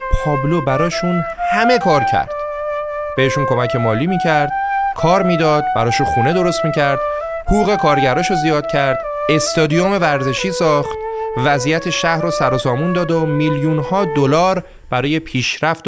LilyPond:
\new Staff \with { instrumentName = "flute" } { \time 4/4 \tempo 4 = 133 c''4. d''8 e''4 f''4 | g''4 d''2 c''4 | e''4 fis''4 g''4 e''4 | fis''4 g''4 e''4 d''4 |
e''8 f''8 g''4 fis''4 e''4 | d''4 e''8 d''8 cis''4 b'4 | a'4. b'8 cis''4 d''4 | cis''4 b'2 a'4 | }